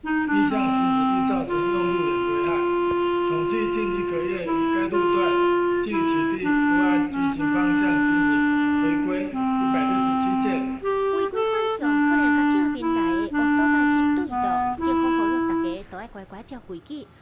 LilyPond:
\new Staff \with { instrumentName = "clarinet" } { \time 4/4 \tempo 4 = 122 dis'8 d'8 c'2 f'4~ | f'1~ | f'4 e'4 f'2 | e'4 d'4. cis'8 d'4~ |
d'2. c'4~ | c'2 g'4 a'4 | d'2 e'4 d'4~ | d'4 b4 e'2 | }